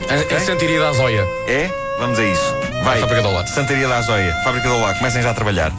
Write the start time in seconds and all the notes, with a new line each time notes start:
0.00 C5
1.65 C#5
2.71 D#5
3.27 F5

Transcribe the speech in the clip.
Okay? Em Santiria da Azóia. É? Vamos a isso. Vai. fábrica do Olá. Santaria da Azóia. Fábrica do Olá. Comecem já a trabalhar.